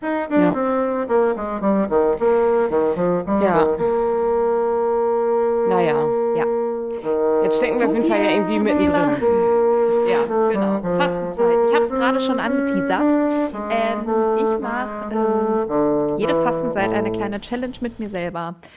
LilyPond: \new Staff \with { instrumentName = "bassoon" } { \time 4/4 \tempo 4 = 111 dis'8 d'8 c'4 ais8 gis8 g8 dis8 | ais4 dis8 f8 g8 dis8 ais4~ | ais1~ | ais4 dis2 dis'4 |
d'4 ais2 a8 g8 | f4 ais4 c'4 cis'4 | d'4 gis4 a4 gis4 | a4 d4 e4 a,4 | }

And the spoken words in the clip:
Ja. Ja. Naja. Ja. Jetzt stecken wir so auf jeden Fall ja irgendwie mittendrin. Thema ja, genau. Fastenzeit. Ich habe es gerade schon angeteasert. Ähm, ich mache ähm, jede Fastenzeit eine kleine Challenge mit mir selber.